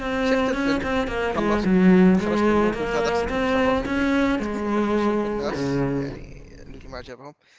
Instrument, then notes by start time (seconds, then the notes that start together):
cello
0.00 C4
0.53 C#4
0.83 C4
1.07 A#3
1.36 G#3
1.64 F#3
2.20 G#3
2.73 A#3
3.29 C4
3.85 C#4
4.39 G#3
5.54 C#3